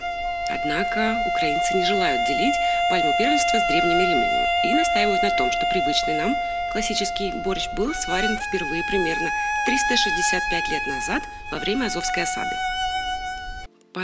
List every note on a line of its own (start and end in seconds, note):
0.00 7.87 F5
7.87 8.39 F#5
8.39 11.55 G#5
11.56 13.66 F#5